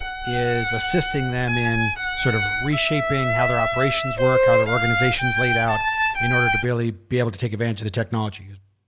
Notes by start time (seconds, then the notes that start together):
0.00 F#5
1.46 G#5
1.96 F#5
2.72 E5
4.17 C5
4.66 F5
5.17 G5
5.67 A5
6.15 G5